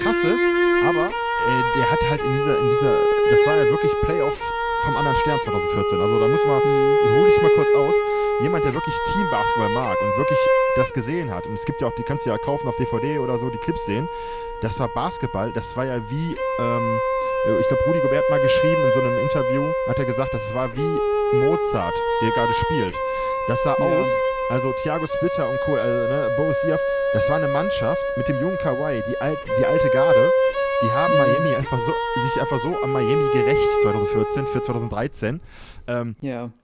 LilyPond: \new Staff \with { instrumentName = "violin" } { \time 4/4 \tempo 4 = 55 f'4 ais'4 gis'2 | ais'4 gis'2. | ais'4 c''4 ais'2~ | ais'2. c''4~ |
c''2. gis'4 | ais'4 c''2 cis''4~ | cis''2. c''4 | cis''4 ais'4 gis'2 | }